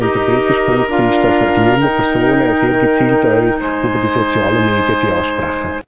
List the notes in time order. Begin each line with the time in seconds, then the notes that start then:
0.00 D#4 G4 A#4 D#5
0.88 D4 F4 F5
1.80 D#4 G5
2.70 D#3
3.60 G#3 C5 G#5